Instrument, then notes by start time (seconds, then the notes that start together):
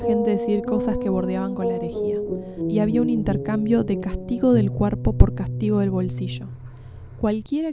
tuba
0.00 A#3
0.65 B3
1.60 A#3
1.93 G#3
2.28 F#3
2.56 E3
2.88 D#3
3.26 C#3
3.90 F#3
4.52 B2